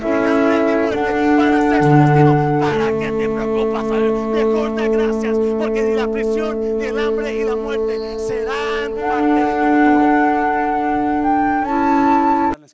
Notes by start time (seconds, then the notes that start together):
0.00 C#4 E4 A4 E5
0.92 D4 F#5
1.80 D3
2.69 A3 C#4 E5
8.96 D4 F#5
11.23 G5
11.62 C#4 E4 A5